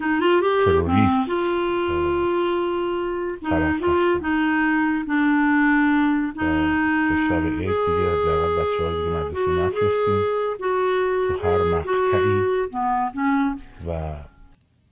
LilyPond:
\new Staff \with { instrumentName = "clarinet" } { \time 4/4 \tempo 4 = 142 dis'8 f'8 g'4 c'4 f'4~ | f'1 | dis'4 f'4 dis'2 | d'2. dis'4~ |
dis'2 gis'2~ | gis'2 fis'4 gis'4~ | gis'4 fis'2 gis'4 | fis'2 b4 cis'4 | }